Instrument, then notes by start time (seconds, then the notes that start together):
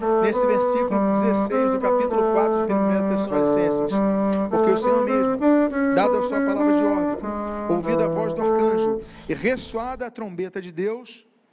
bassoon
0.00 A3
0.31 B3
0.89 G3
1.49 C4
1.80 B3
2.09 A3
2.67 G3
3.29 D3
3.89 G3
4.50 A3
4.81 B3
5.07 C4
5.39 D4
5.70 C#4
5.99 B3
6.28 C#4
6.56 D4
7.21 G#3
7.81 E3
8.37 A3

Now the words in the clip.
nesse versículo 16 do capítulo 4 de 1 Tessalonicenses. Porque o Senhor mesmo, dada a sua palavra de ordem, ouvida a voz do arcanjo e ressoada a trombeta de Deus,